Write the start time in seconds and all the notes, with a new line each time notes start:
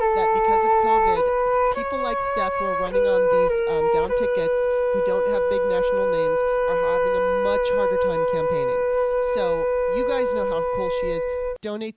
0.00 A4
1.15 B4
1.74 C#5
2.91 B4
3.49 A#4
4.08 B4